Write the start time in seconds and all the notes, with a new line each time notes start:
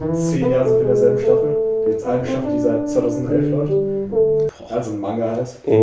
0.00 E3
0.41 B3
0.63 A3
0.83 G#3
1.22 A3
2.04 B3
2.27 C4
2.44 D4
3.27 D3
3.68 G3
4.12 A3